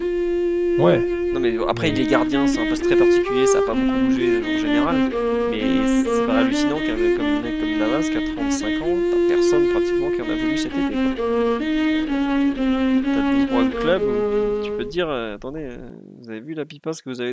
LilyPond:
\new Staff \with { instrumentName = "viola" } { \time 4/4 \tempo 4 = 129 f'1 | dis'4 cis'8 dis'8 f'4 g'4 | c'4 f'8 dis'8 d'8 c'8 ais4 | c'4 ais8 c'8 d'8 dis'8 f'8 d'8 |
dis'2 cis'8 dis'8 f'4~ | f'2 dis'4 cis'8 c'8 | ais4 dis'4 cis'4 c'4 | cis'4 c'8 ais8 gis2 | }